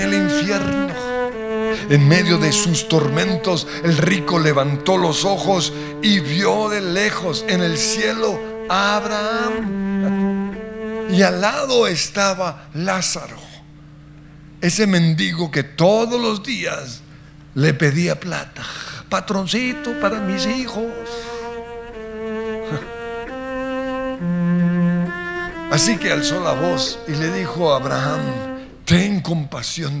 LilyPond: \new Staff \with { instrumentName = "cello" } { \time 4/4 \tempo 4 = 67 d'8 cis'8 b8 a8 gis4 a4 | d2.~ d8. a16~ | a4.~ a16 ais8 a8 g4 a16~ | a8. d2.~ d16~ |
d1~ | d2 d'8 c'8 ais4~ | ais8 a4 ais8 c'4 f4 | f'8 e'8 d'8 c'8 ais4 c'4 | }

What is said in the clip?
el infierno, en medio de sus tormentos, el rico levantó los ojos y vio de lejos en el cielo a Abraham. Y al lado estaba Lázaro, ese mendigo que todos los días le pedía plata. Patroncito para mis hijos. Así que alzó la voz y le dijo a Abraham, ten compasión